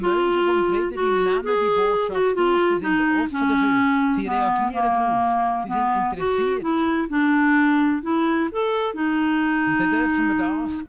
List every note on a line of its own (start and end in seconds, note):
0.01 0.93 F4
0.93 1.40 F#4
1.43 2.11 G#4
2.11 2.35 F#4
2.35 2.80 F4
2.80 3.28 D#4
3.31 4.24 C#4
4.24 4.71 B3
4.72 5.67 A#3
5.67 6.14 B3
6.17 6.60 F#4
6.60 7.07 E4
7.08 8.02 D4
8.02 8.49 E4
8.51 8.93 A4
8.93 10.82 D#4